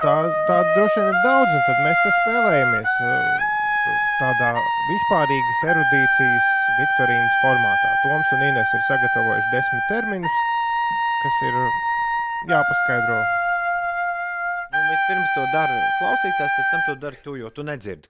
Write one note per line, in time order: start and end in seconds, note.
0.00 1.12 D#5
1.12 2.81 F5
2.83 3.39 F#5
3.39 4.52 G#5
4.53 5.66 A#5
5.66 10.19 G5
10.22 12.48 A#5
12.48 14.72 F5
14.72 16.98 G5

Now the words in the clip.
tā, tā droši vien ir daudz, un tad mēs te spēlējamies uh, tādā vispārīgas erudīcijas Viktorīnas formātā. Toms un Ines ir sagatavojuši desmit terminus, kas ir jāpaskaidro Un Nu, vispirms to dara klausītājs, pēc tam to dara tu, jo tu nedzirdi,